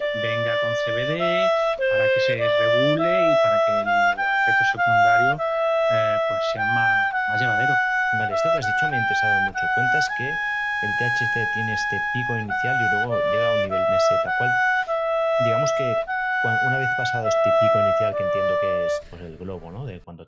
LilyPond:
\new Staff \with { instrumentName = "clarinet" } { \time 4/4 \tempo 4 = 101 d''2 e''4 c''4 | d''4 e''4. f''8 g''4 | f''4 e''2 g''4 | fis''2 e''8 fis''8 g''4 |
fis''4 gis''2.~ | gis''4 fis''4 d''4 e''4 | fis''4 e''2 fis''4~ | fis''4 e''4. d''4. | }